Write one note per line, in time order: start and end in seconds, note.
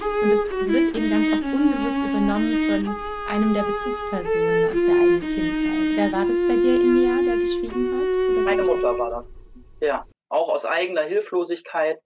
0.00 0.47 G#4
0.50 0.68 F#4
0.68 0.92 E4
0.96 1.41 D#4
1.41 2.34 C#4
2.34 2.82 D#4
2.86 4.25 G#4
4.25 4.72 A4
4.73 5.20 F4
5.21 6.13 D#4
6.13 7.67 F4
7.70 9.12 F#4